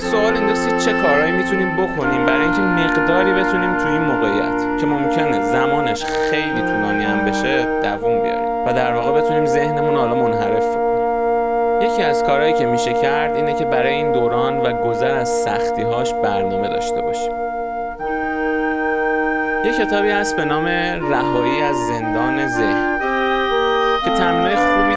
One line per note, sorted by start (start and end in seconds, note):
0.00 2.00 F3
0.00 1.98 C4
0.00 2.00 A4
0.00 1.99 A4
1.98 5.01 A#2
1.98 5.98 D4
1.98 5.00 F4
1.98 4.96 A#4
4.96 5.98 A#3
4.96 23.00 A#4
4.96 5.96 F5
5.98 6.48 D#3
5.98 8.00 D#4
5.98 7.99 G5
6.51 7.01 F3
7.02 7.47 G3
7.47 7.97 D#3
7.98 17.98 A#3
7.98 18.00 D4
7.98 17.97 F5
17.97 20.98 D#3
17.97 20.96 D#4
17.97 20.97 G5
20.96 22.00 D4
20.96 21.96 F4
20.96 22.00 A#5
22.00 22.50 D#4
22.00 22.51 D#4
22.00 24.00 G5
22.50 23.00 D4
22.50 22.99 F4
22.99 23.49 C4
22.99 23.99 G4
22.99 24.50 D#5
23.49 23.99 A#3
24.00 24.52 A3
24.00 24.51 C4
24.00 24.96 F5
24.50 24.96 B3
24.50 24.96 D4
24.50 24.96 D5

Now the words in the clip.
سوال اینجاست که چه کارهایی می‌تونیم بکنیم برای اینکه مقداری بتونیم تو این موقعیت که ممکنه زمانش خیلی طولانی هم بشه دووم بیاریم و در واقع بتونیم ذهنمون حالا منحرف بکنیم. یکی از کارهایی که میشه کرد اینه که برای این دوران و گذر از سختیهاش برنامه داشته باشیم. یه کتابی هست به نام رهایی از زندان ذهن که تمرینای خوبی